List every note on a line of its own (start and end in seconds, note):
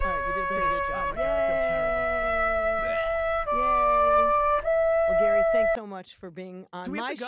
0.00 1.14 C#5
1.15 3.46 E5
3.46 4.61 D5
4.63 5.75 E5